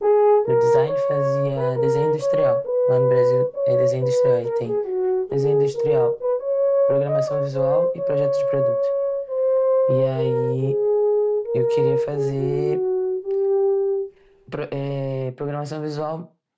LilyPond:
\new Staff \with { instrumentName = "horn" } { \time 4/4 \tempo 4 = 136 gis'4 ais'4 cis''4. b'8 | ais'4 cis''4 b'2 | cis''4 b'4 ais'8 gis'8 fis'4 | gis'4 ais'4 b'8 cis''4. |
dis''8 cis''8 c''4 cis''2~ | cis''4 c''2 ais'4 | gis'2 ais'4. gis'8 | fis'2 g'2 | }